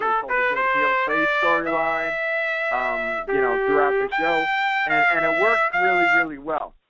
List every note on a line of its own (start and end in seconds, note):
0.00 0.26 A4
0.28 0.55 B4
0.55 1.08 C5
1.08 1.63 D5
1.65 3.27 E5
3.27 4.09 G4
4.11 4.89 G5
4.89 5.16 F5
5.16 5.70 E5
5.72 6.27 F5